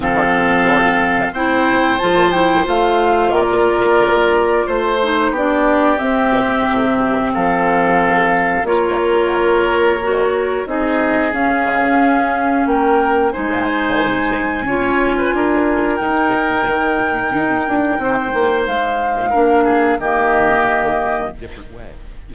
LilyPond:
<<
  \new Staff \with { instrumentName = "flute" } { \time 4/4 \tempo 4 = 90 f''2 g''4 a''8 g''8 | f''4 d''2 c''4 | d''4 e''2 f''4~ | f''4 cis''2. |
dis''4 f''2 g''4 | gis''1 | g''1 | f''2 dis''2 | }
  \new Staff \with { instrumentName = "oboe" } { \time 4/4 a'2 c''2~ | c''4 ais'2 c''4 | g'2. a'4~ | a'4 ais'2. |
gis'2. ais'4 | c''2 cis''8. b'16 ais'4~ | ais'2. c''4~ | c''4 ais'8 gis'8 g'2 | }
  \new Staff \with { instrumentName = "clarinet" } { \time 4/4 c'2 e'4 f'8 e'8 | f'2.~ f'8 dis'8 | d'4 c'2.~ | c'4 f'2 fis'4 |
dis'4 cis'2. | dis'2 f'2 | dis'1~ | dis'4 d'4 ais2 | }
  \new Staff \with { instrumentName = "bassoon" } { \time 4/4 f2 c'4 f4 | a4 ais2 a4 | b4 c'4 c4 f4~ | f4 ais2. |
c'4 cis'2 ais4 | gis2 cis'4 d'4 | dis'4 dis4 dis'8 d'8 c'8 ais8 | gis4 ais4 dis2 | }
>>